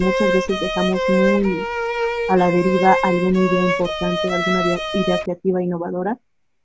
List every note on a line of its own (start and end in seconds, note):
0.00 0.47 C5
0.49 0.93 D#5
0.93 1.40 C5
1.43 2.36 A#4
2.36 3.31 C5
3.34 3.82 C#5
3.84 4.29 D#5
4.29 4.76 E5
4.76 5.23 D#5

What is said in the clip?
Muchas veces dejamos muy a la deriva alguna idea importante, alguna idea creativa, innovadora,